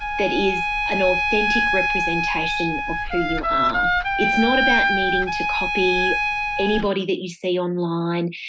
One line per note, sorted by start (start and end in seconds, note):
0.00 3.10 G#5
3.10 3.41 F5
3.42 3.72 E5
3.72 4.04 F5
4.04 5.26 G5
5.26 6.82 G#5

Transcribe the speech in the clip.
that is an authentic representation of who you are. It's not about needing to copy anybody that you see online.